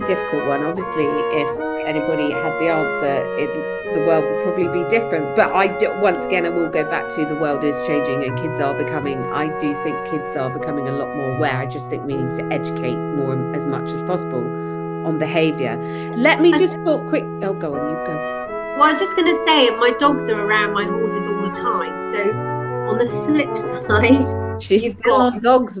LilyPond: <<
  \new Staff \with { instrumentName = "trumpet" } { \time 4/4 \tempo 4 = 78 dis''4 cis''4 fis''4 f''4 | dis''2 f''2~ | f''8. fis''4 dis''4 b'4 cis''16~ | cis''4.~ cis''16 dis''4. e''8.~ |
e''1~ | e''2. dis''4 | e''4 cis''4 b'4 cis''4 | a'2 gis'4 fis'4 | }
  \new Staff \with { instrumentName = "horn" } { \time 4/4 b'4 ais'4. c''8 cis''4~ | cis''4 c''4 cis''2~ | cis''4.~ cis''16 b'4 fis'4 ais'16~ | ais'4.~ ais'16 b'2~ b'16~ |
b'1~ | b'1~ | b'4. a'8 gis'2 | fis'2 f'4 cis'4 | }
  \new Staff \with { instrumentName = "trombone" } { \time 4/4 gis'8 fis'8 f'4 dis'4 f'4 | ais'4 gis'2.~ | gis'8. fis'2 dis'4 fis'16~ | fis'2.~ fis'8. gis'16~ |
gis'1~ | gis'2. fis'4 | e'2. cis'4~ | cis'4 d'8 b8 gis8 a16 b16 a4 | }
  \new Staff \with { instrumentName = "tuba" } { \time 4/4 gis4 ais4 dis'4 ais8 gis8 | fis4 gis4 cis4 cis'4 | b8. ais4 b4 b,4 fis16~ | fis4.~ fis16 b4 b,4 e16~ |
e1~ | e2. b4 | gis4 a4 e4 f4 | fis4 b,4 cis4 fis,4 | }
>>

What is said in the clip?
difficult one. Obviously, if anybody had the answer, it the world would probably be different. But I do once again I will go back to the world is changing and kids are becoming, I do think kids are becoming a lot more aware. I just think we need to educate more as much as possible on behavior. Let me just talk quick. Oh, go on, you go. Well, I was just going to say, my dogs are around my horses all the time. So, on the flip side, She's You've still got- on dogs